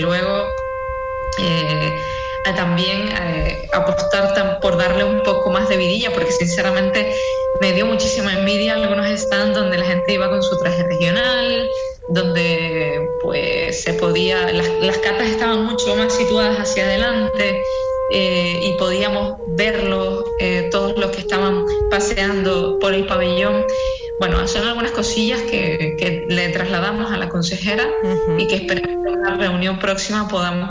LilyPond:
\new Staff \with { instrumentName = "horn" } { \time 4/4 \tempo 4 = 65 c''1 | d''4 c''4. b'8 c''4~ | c''4 d''4 c''2~ | c''4 b'2 a'4~ |
a'4 b'4 c''2~ | c''4 ais'2 gis'4 | g'4 c''4 ais'2~ | ais'2 a'4 f'4 | }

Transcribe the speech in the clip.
luego eh, también eh, apostar por darle un poco más de vidilla, porque sinceramente me dio muchísima envidia algunos stands donde la gente iba con su traje regional, donde pues se podía, las, las catas estaban mucho más situadas hacia adelante. Eh, y podíamos verlos eh, todos los que estaban paseando por el pabellón. Bueno, son algunas cosillas que, le trasladamos a la consejera y que esperamos que en una reunión próxima podamos